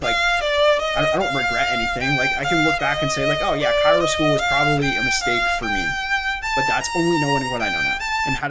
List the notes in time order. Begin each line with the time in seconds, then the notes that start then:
0.03 F5
0.40 D5
0.79 D#5
1.20 F5
1.99 G5
2.43 F5
2.79 D#5
3.60 D5
4.00 D#5
4.39 F5
4.81 G5
5.20 F5
5.62 G5
6.42 A5
6.80 A#5
7.59 G5
7.99 A5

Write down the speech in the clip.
like I don't, I don't regret anything. Like I can look back and say like, oh yeah, Chiro school was probably a mistake for me, but that's only knowing what I know now. And had